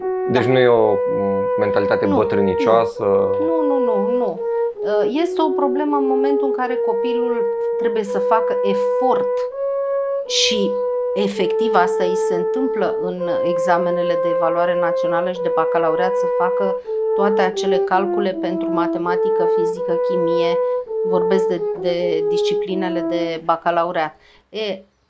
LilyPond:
\new Staff \with { instrumentName = "horn" } { \time 4/4 \tempo 4 = 82 fis'4 b'2 ais'4 | b'2 ais'8 gis'8 fis'4 | gis'4 ais'2 b'4~ | b'4 cis''4 b'4. a'8~ |
a'2 c''2~ | c''4 b'2 a'4 | g'8 f'8 e'4 a'4 b'4~ | b'8 a'4 gis'16 fis'16 gis'4 e'4 | }